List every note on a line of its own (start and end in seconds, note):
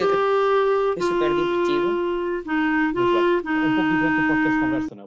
0.00 0.97 G4
0.97 2.43 F4
2.45 2.93 D#4
2.93 3.42 F4
3.43 4.88 D#4